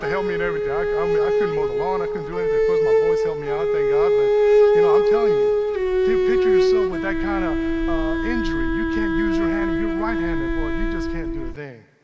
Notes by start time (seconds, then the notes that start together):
0.01 G#4
2.32 A4
3.44 G#4
5.75 F#4
6.91 E4